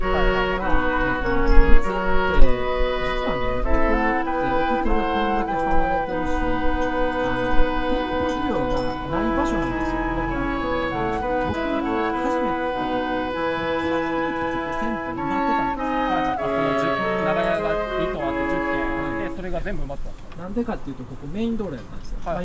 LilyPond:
<<
  \new Staff \with { instrumentName = "flute" } { \time 4/4 \tempo 4 = 99 cis''4 b'4 cis''2 | dis''2 e''8 fis''8 g''4 | fis''4 g''4 fis''2~ | fis''2. gis''4~ |
gis''2 fis''4 e''8 fis''8~ | fis''2 gis''2~ | gis''4 a''4 gis''8 fis''8 e''4 | dis''2 cis''2 | }
  \new Staff \with { instrumentName = "oboe" } { \time 4/4 ais'4 fis'4. gis'8 ais'4 | b'2 a'4 b'4 | c''4 b'2.~ | b'1~ |
b'4 cis''4. b'4 cis''8 | b'1~ | b'4 cis''4 dis''4 cis''4~ | cis''4 c''4 gis'2 | }
  \new Staff \with { instrumentName = "clarinet" } { \time 4/4 fis'4 dis'4 cis'4 fis'4~ | fis'2 e'2~ | e'2 dis'2~ | dis'2. e'4~ |
e'2~ e'8 dis'8 e'4~ | e'4 dis'4 e'2~ | e'2 dis'4 gis'4 | a'4 gis'8 fis'8 e'2 | }
  \new Staff \with { instrumentName = "bassoon" } { \time 4/4 fis4 b4 ais4 fis4 | b2 c'4 b4 | a4 e4 b2~ | b2. e'4 |
dis'4 cis'8 b8 a8 b8 gis8 a8 | b4 b,4 e2 | e'4 cis'4 c'4 cis'4 | fis4 gis4 cis2 | }
>>